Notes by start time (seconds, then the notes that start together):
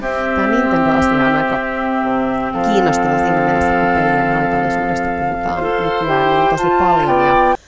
0.00 C4 G4 E5
2.02 C3
2.52 F3 A4 F5
5.55 F4 A4 C5
6.02 E4 G4 G5
6.56 F4 A5
7.06 B3 D5 G5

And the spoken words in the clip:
Tämä Nintendo-asia on aika kiinnostava siinä mielessä, kun pelien haitallisuudesta puhutaan nykyään niin tosi paljon ja,